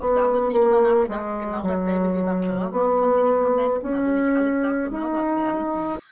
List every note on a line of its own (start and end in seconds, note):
0.00 0.52 B3
0.52 1.06 A#3
1.08 1.62 G#3
1.62 2.71 F#3
2.71 3.80 B3
3.82 4.90 C#4
4.90 6.00 D#4